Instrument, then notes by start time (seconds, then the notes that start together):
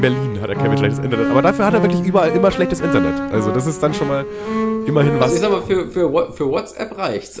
double bass
0.00 G#3
0.55 C#3
1.11 C#4
1.67 F3
2.22 A#3
2.51 C4
2.80 C#4
3.32 F#3
3.90 G#3
4.44 A3
5.04 A#3